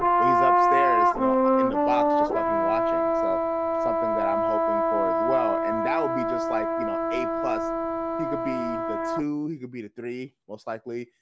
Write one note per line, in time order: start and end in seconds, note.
0.00 1.15 F4
1.17 1.72 C4
1.72 2.29 D4
2.31 9.23 E4